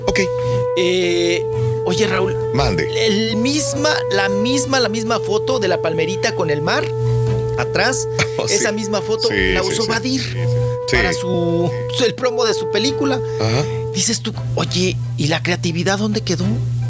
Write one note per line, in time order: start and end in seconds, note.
0.00 0.94 B4
0.99 3.29 A4
3.29 3.52 B4
3.55 3.76 C#5
3.76 4.70 B4
4.71 10.33 A4
10.34 12.20 B4
12.20 14.08 A4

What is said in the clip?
Ok. Oye, Raúl, Mande. el misma, la misma, la misma foto de la palmerita con el mar atrás. Oh, sí. esa misma foto Sí, la usó sí. Badir para su el promo de su película. Ajá. Dices tú, oye, ¿y la creatividad dónde quedó?